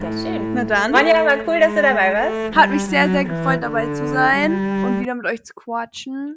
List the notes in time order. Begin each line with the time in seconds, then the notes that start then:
0.00 A2
0.74 A3
1.45 G#3
2.16 A3
2.53 G3
2.88 F#3
3.28 E3
3.62 D3
4.32 G3